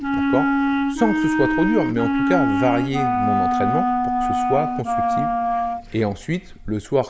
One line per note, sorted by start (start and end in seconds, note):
0.00 0.95 C#4
0.95 1.92 D#4
1.94 2.91 C#4
2.91 4.84 B3
4.84 5.81 A#3